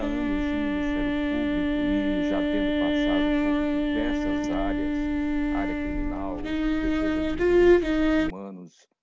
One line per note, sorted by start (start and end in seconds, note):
0.00 6.44 D4
6.44 7.36 D#4
7.38 7.82 F4
7.82 8.28 D#4